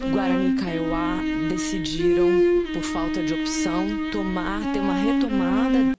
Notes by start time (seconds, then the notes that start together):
0.00 C4
0.67 D#4
1.98 F4
2.64 D#4
4.62 C#4
5.28 C4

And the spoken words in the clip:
Guarani Kaiowá decidiram por falta de opção, tomar, ter uma retomada